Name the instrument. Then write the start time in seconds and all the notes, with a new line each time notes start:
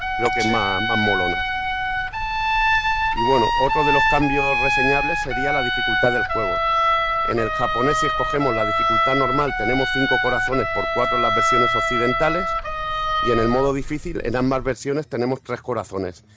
oboe
0.00 F#5
2.12 A5
3.16 A#5
3.68 A5
4.21 G#5
5.29 F#5
6.28 E5
7.36 D#5
8.39 E5
9.46 F#5
10.51 E5
12.64 D#5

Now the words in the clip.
Creo que es más, más molona. Y bueno, otro de los cambios reseñables sería la dificultad del juego. En el japonés, si escogemos la dificultad normal, tenemos 5 corazones por 4 en las versiones occidentales. Y en el modo difícil, en ambas versiones tenemos 3 corazones.